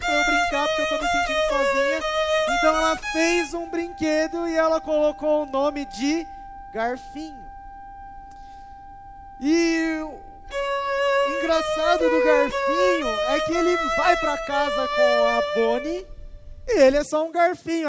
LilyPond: \new Staff \with { instrumentName = "violin" } { \time 4/4 \tempo 4 = 120 f''4 dis''4 f''8 dis''8 cis''4 | dis''4 f''8 fis''8 gis''4 g''4~ | g''1~ | g''1~ |
g''1~ | g''4 cis''2 dis''4 | b'4 cis''4 dis''4 e''4~ | e''4 d''2. | }